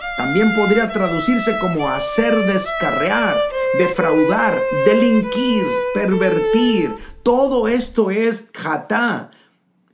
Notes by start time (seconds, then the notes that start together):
0.00 F5
0.89 E5
1.78 D5
2.65 E5
3.08 D5
3.51 C5
3.95 B4
4.37 C5
5.22 B4
6.10 A4